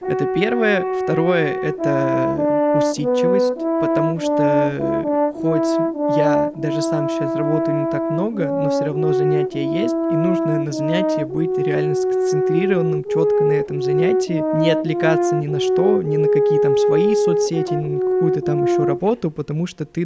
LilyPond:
\new Staff \with { instrumentName = "horn" } { \time 4/4 \tempo 4 = 101 fis'2. e'4 | d'4 b4 e'4 d'4 | e'8 d'8 e'4 d'4 e'4~ | e'2 cis'4 fis'4 |
e'2 dis'4 fis'4~ | fis'2 gis'4 fis'4 | dis'4 f'4 fis'4 gis'4~ | gis'4. fis'16 f'16 fis'4 f'4 | }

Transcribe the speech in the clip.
Это первое. Второе— это усидчивость, потому что хоть я даже сам сейчас работаю не так много, но все равно занятия есть, и нужно на занятии быть реально сконцентрированным четко на этом занятии, не отвлекаться ни на что, ни на какие там свои соцсети, ни на какую-то там еще работу, потому что ты